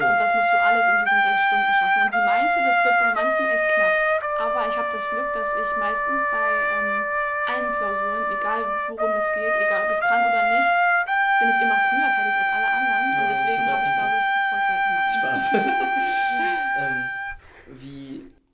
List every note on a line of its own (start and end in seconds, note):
0.00 1.05 F5
1.05 2.11 G5
2.11 3.15 F5
3.15 4.20 D#5
4.21 8.95 D5
8.97 10.00 D#5
10.00 11.06 F5
11.06 17.38 G5